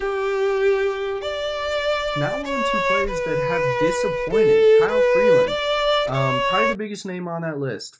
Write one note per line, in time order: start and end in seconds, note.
0.00 1.21 G4
1.21 2.44 D5
2.45 3.06 C#5
3.07 4.30 B4
4.30 4.88 A4
4.88 5.47 B4
5.47 6.08 D5
6.14 6.75 C#5